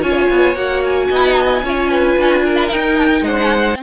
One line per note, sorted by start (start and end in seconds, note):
0.00 0.29 C#4
0.00 0.55 F4
0.00 1.07 C#5
0.00 0.55 G#5
0.29 0.55 B3
0.55 1.08 A#3
0.55 1.62 F#4
0.55 0.82 F#5
0.84 2.71 G#5
1.09 1.62 B3
1.09 1.62 D#5
1.62 2.16 C#4
1.62 2.71 F4
1.62 1.90 C#5
1.90 2.44 B4
2.16 2.70 D4
2.44 3.24 A#4
2.71 3.21 D#4
2.71 3.76 D#4
2.71 3.24 G5
3.21 3.75 G#3
3.21 3.76 C5
3.21 3.76 F#5